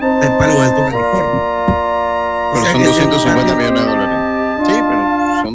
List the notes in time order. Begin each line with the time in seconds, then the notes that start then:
0.00 C4 D#4 C5 A5
0.90 A#3 F4 D5 A#5
2.74 D#4 G4 D#5
3.20 D4
3.62 C4 C5
3.86 A5
4.56 D4 F4
5.03 F5